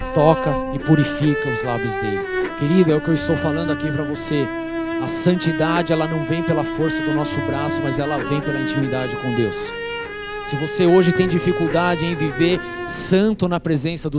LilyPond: \new Staff \with { instrumentName = "cello" } { \time 4/4 \tempo 4 = 146 c'2 d'4 a'4 | g'4. fis'8 e'4 d'4~ | d'2 e'2~ | e'4 dis'4 e'2~ |
e'8 dis'4 e'2 dis'8 | cis'8 dis'4 gis'2 ais'8~ | ais'8 gis'2 fis'4 gis'8~ | gis'8 ais'4 gis'8 fis'8 f'4. | }